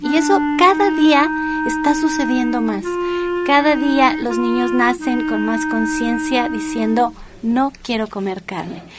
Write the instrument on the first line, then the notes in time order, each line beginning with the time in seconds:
clarinet
0.00 D4
0.67 D#4
2.81 F4
3.55 D#4
4.26 F4
4.98 D#4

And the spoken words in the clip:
Y eso cada día está sucediendo más. Cada día los niños nacen con más conciencia diciendo, no quiero comer carne.